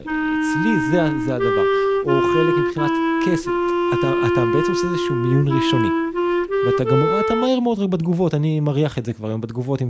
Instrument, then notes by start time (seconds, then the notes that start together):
clarinet
0.04 D#4
1.37 G4
2.05 F4
2.74 E4
3.43 F4
5.47 E4
6.12 F4
6.47 G4
6.82 A4